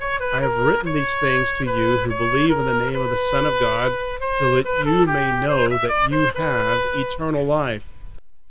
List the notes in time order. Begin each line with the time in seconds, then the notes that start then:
0.00 C#5
0.20 B4
0.41 A#4
0.85 C#5
1.66 B4
2.09 C#5
2.49 A#4
2.93 B4
4.20 C5
4.64 B4
4.85 A4
5.06 G4
5.48 C5
5.69 E5
5.88 D5
6.11 C5
6.34 B4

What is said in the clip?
I have written these things to you who believe in the name of the Son of God, so that you may know that you have eternal life.